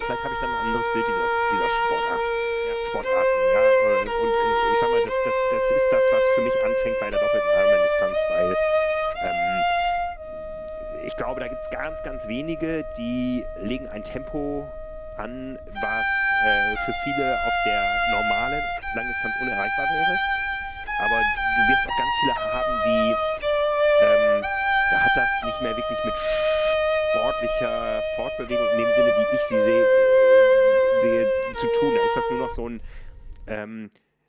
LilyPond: \new Staff \with { instrumentName = "violin" } { \time 4/4 \tempo 4 = 59 ais'2. c''4 | ais'4 c''2 d''4 | dis''4 f''4 dis''2~ | dis''2.~ dis''8 g''8~ |
g''8 f''2 g''4.~ | g''8 gis''8 g''8 ais''8 dis''4 d''4 | g''4 dis''2. | d''4 c''2 ais'4 | }